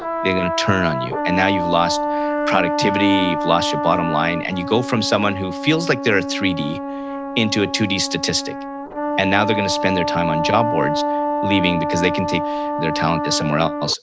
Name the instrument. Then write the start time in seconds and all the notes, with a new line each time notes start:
trombone
0.00 E4
1.13 D4
4.46 C#4
8.91 D4